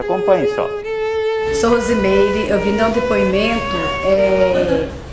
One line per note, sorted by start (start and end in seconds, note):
0.01 0.83 G#4
0.83 1.65 A4
1.65 2.48 B4
2.53 2.92 A#4
2.92 3.32 B4
3.32 4.15 C#5
4.15 4.54 A#4